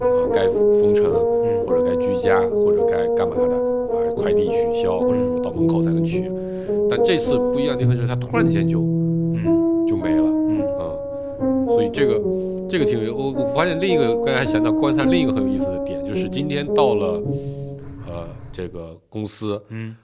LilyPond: \new Staff \with { instrumentName = "tuba" } { \time 4/4 \tempo 4 = 108 b8 ais8 gis4 ais4 b4 | ais8 gis8 ais4 b4 ais8 gis8 | ais4 b4 e4 fis4 | gis8 ais8 b4 b,4 e4~ |
e4 e'4 dis'4 cis'4~ | cis'8 c'8 ais8 gis8 fis4 gis4 | cis'4 ais4 dis'4 c'4 | cis'4 fis4 gis4 cis4 | }